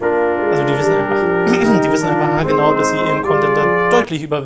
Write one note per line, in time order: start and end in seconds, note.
0.00 0.40 A#3
0.00 1.62 D4
0.00 0.81 F4
0.00 2.45 A#4
0.40 0.81 G#3
0.82 1.21 G3
0.82 2.03 G4
1.21 1.61 F3
1.63 2.43 D#3
1.63 2.00 D#4
2.00 2.41 D4
2.00 2.44 F4
2.42 3.22 G#3
2.42 3.23 C4
2.42 3.25 D#4
2.42 3.24 C5
3.22 3.60 G3
3.22 4.05 F4
3.22 4.05 G#4
3.22 4.05 D5
3.60 4.01 F3